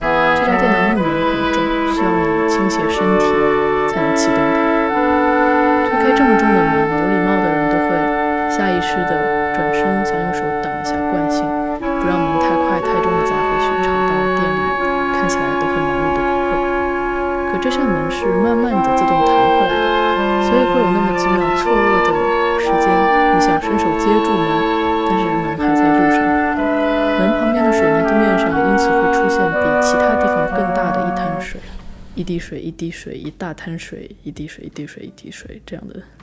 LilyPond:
<<
  \new Staff \with { instrumentName = "flute" } { \time 4/4 \tempo 4 = 61 e''4 b'4 cis''4 d''4 | e''4 fis''4 g''4 fis''4~ | fis''1 | gis''4 a''4. gis''4.~ |
gis''2. g''4 | gis''8 a''2~ a''8 g''4 | a''2 fis''4 e''4~ | e''4 fis''4 d''4 cis''4 | }
  \new Staff \with { instrumentName = "oboe" } { \time 4/4 gis'8 a'8 b'4 a'2~ | a'1~ | a'1 | cis''1~ |
cis''2. c''4~ | c''4. d''16 e''16 d''8 cis''8 d''4 | cis''2 a'4 b'4 | a'8 g'8 fis'2. | }
  \new Staff \with { instrumentName = "clarinet" } { \time 4/4 b4 e'2 fis'4 | e'4 d'4 cis'4 d'4~ | d'1 | e'4 fis'2 f'4~ |
f'2. e'4 | f'2. e'8 d'8 | e'2 d'2 | cis'2 b4 ais4 | }
  \new Staff \with { instrumentName = "bassoon" } { \time 4/4 e8 fis8 gis4 a4 d4 | cis'4 b4 a4 d'4~ | d'4 d2 d'4 | cis'8 b8 a8 gis8 fis4 cis'4~ |
cis'2 c'8 ais8 c'8 ais8 | a8 g8 f4 ais2 | a2 d'4 gis4 | a4 ais4 b4 fis4 | }
>>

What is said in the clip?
这家店的木门很重，需要你倾斜身体才能启动它。推开这么重的门，有礼貌的人都会下意识地转身，想用手挡一下惯性，不让门太快太重的砸回去，吵到店里看起来都很忙碌的顾客。可这扇门是慢慢的自动弹回来的，所以会有那么几秒错愕的时间。你想伸手接住门，但是门还在路上。门旁边的水泥地面上因此会出现比其他地方更大的一滩水，一滴水，一滴水，一大滩水，一滴水，一滴水，一滴水这样的